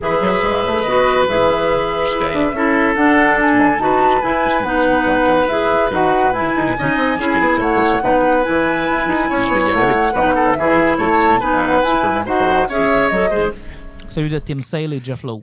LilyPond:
<<
  \new Staff \with { instrumentName = "flute" } { \time 4/4 \tempo 4 = 142 e''2 dis''4 e''4~ | e''2. fis''4 | gis''4 a''4 gis''4 fis''4~ | fis''4 e''4 fis''4 gis''4~ |
gis''2 fis''2 | gis''2. fis''4~ | fis''4 e''4 a''4 gis''8 fis''8 | gis''4 fis''4 e''4 dis''4 | }
  \new Staff \with { instrumentName = "oboe" } { \time 4/4 b'1~ | b'2 a'2~ | a'4 b'2.~ | b'1 |
dis''4 gis'4 cis''4 b'4~ | b'2 cis''2 | b'8 a'8 gis'4 cis''4 b'4~ | b'4 c''4 cis''4. c''8 | }
  \new Staff \with { instrumentName = "clarinet" } { \time 4/4 gis'2 fis'4 gis'4~ | gis'2 e'4 d'4~ | d'4 fis'4 e'4 dis'4~ | dis'4 gis'4 fis'4 e'4 |
dis'4 e'2 dis'4 | e'1 | dis'4 e'2 dis'4 | e'4 fis'4 gis'4 a'8 gis'8 | }
  \new Staff \with { instrumentName = "bassoon" } { \time 4/4 e8 fis8 gis8 a8 b4 e4~ | e4 e'8 d'8 cis'4 d'4~ | d'4 dis'4 e'4 b4~ | b4 e'4 dis'4 e'8 dis'8 |
cis'8 c'8 cis'8 b8 a4 b4 | e4 e'8 dis'8 cis'8 b8 a4 | b4 e4 a4 b4 | e'4 dis'4 cis'4 fis8 gis8 | }
>>